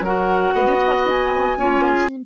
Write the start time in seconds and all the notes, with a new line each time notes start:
0.00 F#3 F#4 A#4 F#5
0.54 B3 D#5
1.08 G#5
1.56 C#4 F4 C#5
1.86 G#4